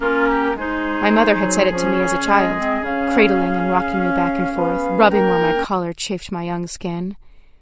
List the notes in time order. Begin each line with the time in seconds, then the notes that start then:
0.00 A#3 C#4 F4 A#4
0.29 G4
0.54 G#3 D#4 G#4 C5
1.40 F#3
1.69 F3 C#4 C#5
1.97 C#3
2.24 G#3 D#5
2.57 C4
2.81 C#3 C#4 F5
3.96 C#4
4.55 B3
5.09 A#3 A#4 G5
5.39 D#4
5.56 C#4